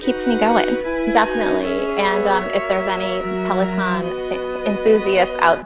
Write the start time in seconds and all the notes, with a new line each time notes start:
0.00 D#4 F#4 B4 F#5
0.83 E4 G#5
1.23 D#4 F#4
1.61 C#4 G#4 C#5 E5
2.02 B3
2.42 A#3 F#4
3.20 F#3 A#4
4.02 B3 B4 D#5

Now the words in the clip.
keeps me going. Definitely. And um, if there's any Peloton enthusiasts out